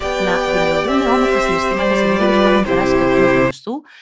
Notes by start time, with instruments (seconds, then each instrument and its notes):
0.00 cello B3, viola G4, violin D5 G5
0.87 cello C4, violin E5
1.31 violin C5
1.76 cello G3, violin D5
2.18 viola F4, violin B4
2.65 cello C3, viola E4, violin G4 C5